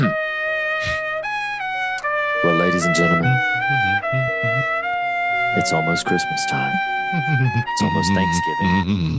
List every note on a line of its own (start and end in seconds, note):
0.02 1.22 D#5
1.22 1.60 G#5
1.60 2.00 F#5
2.02 2.80 D5
2.80 3.20 E5
3.23 3.60 F#5
3.60 4.01 G5
4.02 4.82 E5
4.82 6.03 F5
6.05 7.44 G5
7.44 7.64 G#5
7.65 8.83 A#5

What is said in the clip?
well, ladies and gentlemen, it's almost Christmas time. It's almost Thanksgiving.